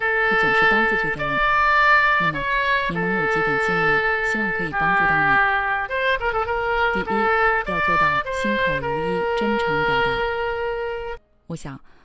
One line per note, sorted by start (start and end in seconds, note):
0.00 1.17 A4
1.18 2.33 D5
2.33 2.92 C#5
2.94 4.70 A4
4.71 5.89 G4
5.89 6.18 C5
6.20 6.32 A#4
6.32 6.46 A4
6.46 7.05 A#4
7.06 7.65 A4
7.65 8.24 D5
8.24 8.81 C5
8.81 11.17 A#4